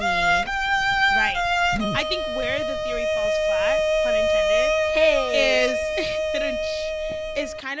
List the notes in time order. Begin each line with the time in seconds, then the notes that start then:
0.00 F5
0.46 G5
1.34 F5
1.79 D#5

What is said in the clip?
me. Right. I think where the theory falls flat, pun intended, Hey, is is kind